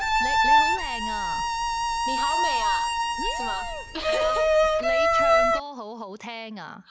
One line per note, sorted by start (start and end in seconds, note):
0.00 0.77 A5
0.77 3.97 A#5
4.02 4.82 D#5
4.82 5.60 E5